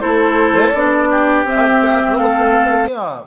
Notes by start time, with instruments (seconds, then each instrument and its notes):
0.00 bassoon A3, clarinet E4, oboe A4, flute C5
0.73 bassoon B3, clarinet D4, flute D5
1.11 oboe G4
1.44 bassoon C4, clarinet C4, flute E5
2.17 bassoon A3, oboe A4, flute F5